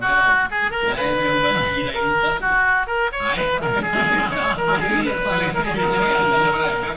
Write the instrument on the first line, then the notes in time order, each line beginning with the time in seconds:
oboe
0.01 F#4
0.50 G#4
0.70 A#4
0.96 B4
1.94 A#4
2.40 F#4
2.87 A#4
3.12 C#5
3.36 B4
3.61 A#4
3.82 G#4
4.30 C#5
4.57 A#4
4.79 G#4
5.05 B4
5.54 A#4
5.64 G#4
5.76 A#4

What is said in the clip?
med på Nej, det. men hon gillar inte att du drack. Nej, Det helt annat. det var därför jag